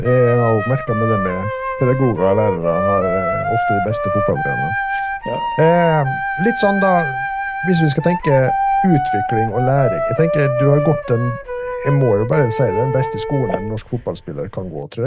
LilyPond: \new Staff \with { instrumentName = "flute" } { \time 4/4 \tempo 4 = 139 dis''2 d''4 c''4~ | c''4 ais'4 d''4 e''4 | f''4 d''4 g''2 | ais''2 g''2~ |
g''2~ g''8 a''8 b''16 a''16 g''8~ | g''8 fis''4 g''8 fis''8 e''4 d''8~ | d''4. cis''4 b'4.~ | b'8 a'2.~ a'8 | }